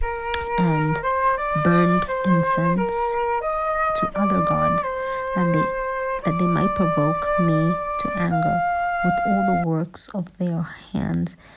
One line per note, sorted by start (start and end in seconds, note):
0.01 1.03 A#4
1.03 1.37 C5
1.37 2.06 D5
2.07 2.76 C5
2.76 3.41 A#4
3.41 4.10 D#5
4.14 4.83 D5
4.83 6.21 C5
6.22 8.29 D5
8.30 9.64 F5